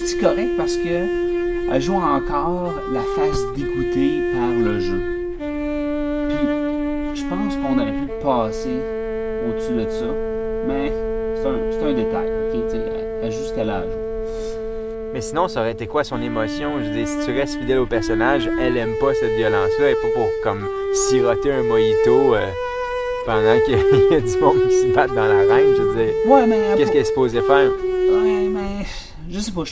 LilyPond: \new Staff \with { instrumentName = "viola" } { \time 4/4 \tempo 4 = 67 f'2. g'4 | f'2 d'2 | cis'4 a2.~ | a1~ |
a2 d'2 | e'4 a'2 g'4 | a'4 b'4 a'8 g'8 fis'4 | g'4 a'4. g'8 fis'4 | }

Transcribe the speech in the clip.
dis correct parce que elle joue encore la face dégoûtée par le jeu. Puis, je pense qu'on aurait pu passer au-dessus de ça, mais c'est un, un détail, ok? Tu sais, elle- elle joue ce qu'elle a à jouer. Mais sinon, ça aurait été quoi son émotion? Je veux dire, si tu restes fidèle au personnage, elle aime pas cette violence-là. Elle est pas pour comme siroter un mojito euh, pendant qu'il y a du monde qui se battent dans l'arène. Je veux dire, Ouais, mais... qu'est-ce qu'elle est supposée faire? Ouais, mais je sais pas, je